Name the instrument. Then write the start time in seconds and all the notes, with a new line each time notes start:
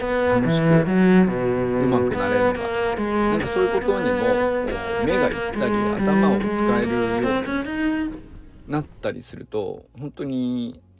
cello
0.00 B3
0.45 E3
0.86 F#3
1.27 B2
2.13 B3
2.55 A#3
2.97 G#3
3.43 A#3
3.82 B3
4.70 A#3
5.09 B3
5.32 A#3
5.54 G#3
5.97 G3
6.43 G#3
6.83 A#3
7.22 C4
7.45 C#4
7.65 D#4